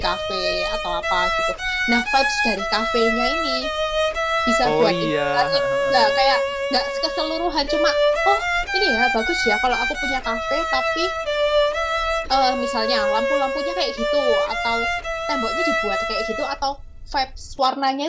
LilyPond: \new Staff \with { instrumentName = "violin" } { \time 4/4 \tempo 4 = 116 dis''2 e''4 fis''4 | gis''4 e''2 dis''4 | e''4 cis''2.~ | cis''2~ cis''8. d''4 e''16~ |
e''16 f''8 g''4 fis''4 g''8 fis''8 e''16~ | e''4.~ e''16 d''4 e''4 cis''16~ | cis''2. d''4 | f''4 e''2. | }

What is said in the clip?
kafe atau apa gitu. Nah vibes dari kafenya ini bisa oh buat iya Nggak, kayak nggak keseluruhan cuma oh ini ya bagus ya kalau aku punya kafe tapi eh misalnya lampu-lampunya kayak gitu atau temboknya dibuat kayak gitu atau vibes warnanya